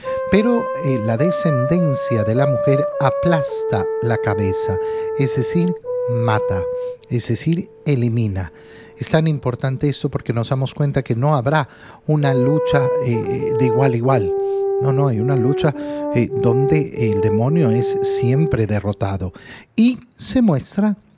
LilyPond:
\new Staff \with { instrumentName = "horn" } { \time 4/4 \tempo 4 = 103 c''2 d''4 cis''4 | d''4 cis''4 a'2~ | a'2 b'2 | a'1~ |
a'1~ | a'4 b'4. a'16 g'16 a'4 | g'2 fis'4 d'4 | g'4 a'4 g'2 | }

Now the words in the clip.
Pero eh, la descendencia de la mujer aplasta la cabeza, es decir, mata, es decir, elimina. Es tan importante esto porque nos damos cuenta que no habrá una lucha eh, de igual a igual. No, no, hay una lucha eh, donde el demonio es siempre derrotado. Y se muestra